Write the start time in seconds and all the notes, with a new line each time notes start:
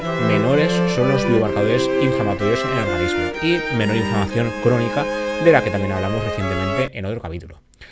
0.00 E3 G4 C5 E5
0.47 F3 A4 D5
0.97 G3 G4 B4
1.22 F4
1.43 C3 E4 G4 C5
2.38 C4 G4 C5 E5
2.85 D4 F4 F5
3.12 A#4
3.33 D#4 G5
3.80 G3 A#5
4.28 G#3 C5 G#5
5.91 G#4 D#5
6.39 C#4 C#5 E5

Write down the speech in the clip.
menores son los biomarcadores inflamatorios en el organismo y menor inflamación crónica, de la que también hablamos recientemente en otro capítulo.